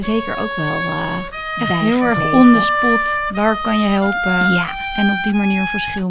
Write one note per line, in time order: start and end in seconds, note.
0.02 1.31 C#5
1.31 1.98 D#5
2.00 3.33 D5
3.33 4.00 D#5
4.00 4.66 F5
4.66 5.32 G5
5.32 5.99 G#5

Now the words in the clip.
zeker ook wel. Echt heel erg on the spot. Waar kan je helpen? Ja. En op die manier een verschil